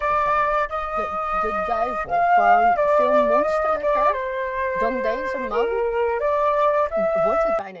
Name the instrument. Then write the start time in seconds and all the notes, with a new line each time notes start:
flute
0.00 D5
0.69 D#5
2.07 F5
2.76 D5
3.42 D#5
3.82 D5
4.13 C5
5.52 A#4
6.19 D5
6.90 E5